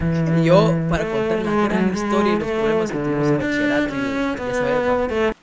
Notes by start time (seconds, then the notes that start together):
0.00 E3
0.96 A3
1.45 G#3
1.72 F#3
1.93 G#3
2.40 A3
2.93 D3
3.40 D4
3.89 C#4
4.37 B3
5.09 A3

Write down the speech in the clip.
Y yo para contar la gran historia y los problemas que tuvimos en bachillerato y ya sabes, va.